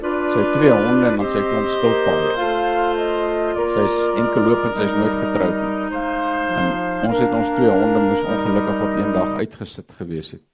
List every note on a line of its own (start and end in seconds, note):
0.00 1.18 D4
0.00 1.17 F4
0.00 1.19 B4
0.00 1.19 D5
1.17 1.79 C4
1.17 2.35 G4
1.17 3.54 C5
1.17 2.35 D#5
1.80 2.38 A#3
2.35 3.55 A3
2.35 4.70 F4
2.35 2.94 F5
2.95 3.54 D#5
3.54 4.13 A#3
3.54 5.90 A#4
3.54 4.72 D5
4.13 4.72 G#3
4.72 5.91 G3
4.72 7.09 D#4
4.72 5.89 D#5
5.90 6.48 G#3
5.90 7.08 C5
5.90 8.23 F5
6.48 7.06 F3
7.09 8.25 A#3
7.09 8.26 D4
7.09 9.40 A#4
8.23 9.40 G3
8.23 9.40 D#4
8.23 9.40 D#5